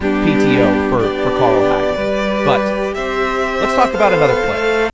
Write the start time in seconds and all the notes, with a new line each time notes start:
0.00 G3 B3 D4 G4
0.97 B3 D4 G4 D5
1.94 G3 G4 B4
2.94 C4 C5 E5
3.93 B3 A4 F5
4.45 A3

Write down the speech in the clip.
PTO for, for Carl Hagelin. But let's talk about another player.